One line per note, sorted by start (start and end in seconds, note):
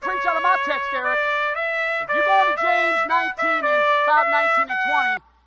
0.02 1.03 C#5
1.03 1.55 D5
1.55 2.07 E5
2.07 2.57 D5
2.57 3.08 E5
3.09 3.35 F#5
3.37 3.62 E5
3.62 4.13 D5
4.15 4.67 E5
4.69 5.17 F#5